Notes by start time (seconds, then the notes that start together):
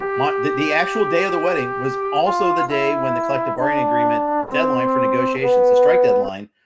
0.00 G4
2.26 F4
2.69 E4
3.57 D4
4.50 C4
5.39 B3